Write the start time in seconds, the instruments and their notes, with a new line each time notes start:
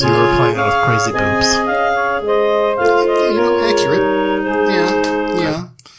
0.00 tuba C#3, clarinet F4 C#5, saxophone G#4
0.53 tuba C#4, clarinet G#4 F5, saxophone C#5
1.13 tuba C4, saxophone D#5, clarinet G#5
1.66 tuba C#4, clarinet F5
1.93 saxophone C#5
2.20 tuba G#3, saxophone C5, clarinet D#5
2.76 tuba A3, clarinet F4 F5
3.06 clarinet D#5
3.32 tuba A#3, saxophone A#4, clarinet C#5
3.61 tuba G#3
3.90 tuba G3, clarinet D#4
4.42 tuba G#3, saxophone G#4, clarinet C5